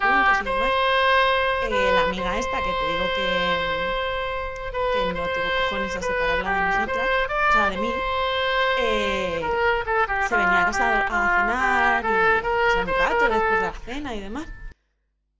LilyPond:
\new Staff \with { instrumentName = "oboe" } { \time 4/4 \tempo 4 = 140 g'4 c''2. | b'4 c''2.~ | c''2. b'4 | c''2 b'4 g'4 |
c''4 d''4 c''2~ | c''2 ais'4 a'8 g'8 | f'4 g'4 f'4 g'4 | a'4 ais'4 c''8 ais'8 a'4 | }